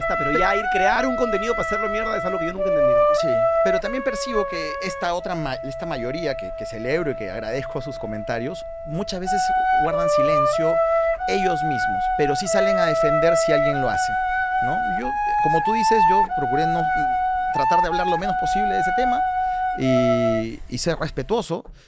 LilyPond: \new Staff \with { instrumentName = "flute" } { \time 4/4 \tempo 4 = 94 e''4 fis''8 e''2~ e''8 | d''4 e''4 cis''2 | e''1~ | e''2~ e''8 fis''4 d''8~ |
d''8 e''4 fis''2 e''8~ | e''4. fis''2 gis''8~ | gis''8 a''4 fis''2 a''8 | gis''8 fis''2~ fis''8 e''4 | }